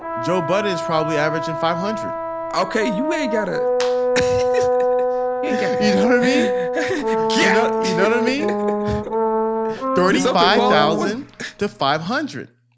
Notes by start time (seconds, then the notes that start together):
0.00 E4
2.78 D#4
3.49 B3
7.00 A3
8.36 G#3
9.07 A3
9.77 C4
10.12 F#3
10.44 G#3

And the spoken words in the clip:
Joe Budden is probably averaging five hundred. Okay, you ain't gotta. you ain't gotta. You know what I mean? You know, you know what I mean? Thirty-five thousand to five hundred.